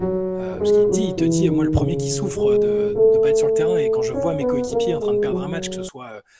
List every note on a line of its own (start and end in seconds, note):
0.00 0.58 F#3
0.59 0.88 G#3
0.90 1.17 F#3
1.17 1.46 E3
1.46 1.76 D#3
1.76 2.35 C#3
2.35 2.94 G#3
2.95 4.12 A3
4.13 4.40 C#4
4.40 4.70 B3
4.71 5.00 A#3
5.00 5.29 G#3
5.30 5.89 F#3